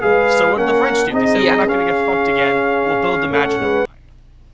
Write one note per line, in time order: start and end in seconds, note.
0.00 0.57 G#3
0.00 0.54 G#4
0.00 0.56 B4
0.00 0.56 F5
0.54 1.12 A#3
0.54 1.09 C#4
0.54 1.11 A#4
0.54 1.12 F#5
1.11 1.66 C4
1.11 1.66 D#4
1.11 3.33 G#4
1.11 1.68 D#5
1.66 3.31 C#4
1.66 3.85 C#4
1.66 3.32 F5
3.31 3.58 A3
3.31 3.61 A4
3.31 3.85 F#5
3.59 3.85 G#3
3.59 3.85 B4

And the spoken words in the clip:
So what did the French do? They said Yeah. we're not gonna get fucked again. We'll build the Maginot Line.